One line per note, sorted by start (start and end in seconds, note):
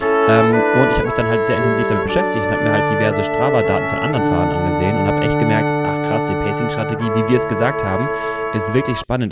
0.00 1.56 A3
0.00 0.48 C#4
0.00 1.03 E4
0.00 0.52 A4
0.52 1.03 D4
0.52 1.04 B4
1.04 2.06 E4
1.04 9.04 A4
1.04 2.07 C#5
1.56 2.08 G3
2.06 2.60 F#3
2.06 3.62 D4
2.06 3.11 D5
2.62 3.08 D3
3.08 4.11 A3
3.08 4.13 E5
3.63 4.15 C#4
4.13 6.97 D3
4.13 6.99 D4
4.13 6.97 F#5
6.97 9.04 A3
6.97 9.04 E4
6.97 9.04 C#5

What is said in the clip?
Ähm, und ich habe mich dann halt sehr intensiv damit beschäftigt und habe mir halt diverse Strava-Daten von anderen Fahrern angesehen und habe echt gemerkt, ach krass, die Pacing-Strategie, wie wir es gesagt haben, ist wirklich spannend.